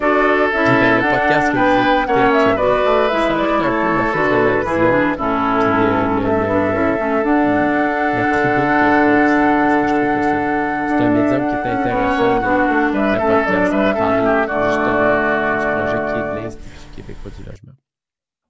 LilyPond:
<<
  \new Staff \with { instrumentName = "flute" } { \time 4/4 \tempo 4 = 116 d''4 e''4 fis''4 g''4 | fis''8 e''8 d''4 e''8 d''8 cis''4 | b'2 a'2 | e''2 fis''2~ |
fis''1~ | fis''4. e''8 fis''2~ | fis''4 e''4 d''8 e''4. | d''1 | }
  \new Staff \with { instrumentName = "oboe" } { \time 4/4 a'2. b'4 | cis''4 b'2 a'4~ | a'4 gis'4 e'2 | a'1~ |
a'1~ | a'2. cis''4 | fis'4 b'8 a'4 b'8 a'8 g'8 | fis'1 | }
  \new Staff \with { instrumentName = "clarinet" } { \time 4/4 fis'4 e'4 d'2 | cis'4 fis'4 e'2 | fis'4 e'8 d'8 cis'2~ | cis'8 d'8 e'8 cis'8 d'2~ |
d'1~ | d'2. cis'4 | d'4. cis'8 d'4 cis'4 | a1 | }
  \new Staff \with { instrumentName = "bassoon" } { \time 4/4 d'4 cis'4 d'4 b4 | ais4 b8 a8 gis4 a4 | d4 e4 a,2 | a8 b8 cis'8 a8 d'2 |
d1~ | d4 d'4. cis'8 b8 ais8 | b8 a8 g8 a8 fis8 g8 a4 | d1 | }
>>